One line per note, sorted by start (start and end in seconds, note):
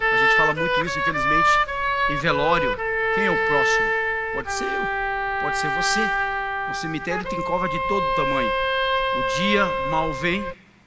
0.00 0.55 A4
0.56 0.84 B4
0.85 1.13 C#5
1.13 1.67 D5
1.67 2.22 C#5
2.26 2.77 B4
2.77 4.43 A4
4.45 7.08 G4
7.08 7.22 G#4
7.24 10.54 C5